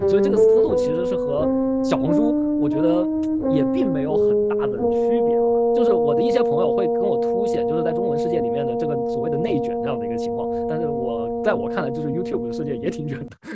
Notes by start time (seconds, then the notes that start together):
0.00 G3
0.34 A3
0.69 B3
1.39 C4
2.06 D4
2.71 D#4
3.42 C4
4.08 G#3
4.78 A#3